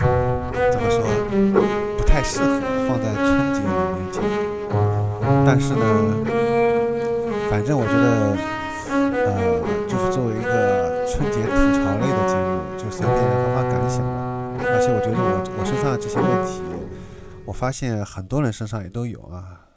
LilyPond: \new Staff \with { instrumentName = "double bass" } { \time 4/4 \tempo 4 = 115 b,4 b8 ais8 gis8 g8 gis4 | dis'8 cis'8 c'4 cis'4 fis4 | gis4 gis,4 cis4 a4 | ais2 gis4 cis'4 |
dis'4 cis'8 b8 ais8 gis8 fis4 | b4. gis8 cis'4 fis4~ | fis4 b,2. | b4 fis4 gis4 fis4 | }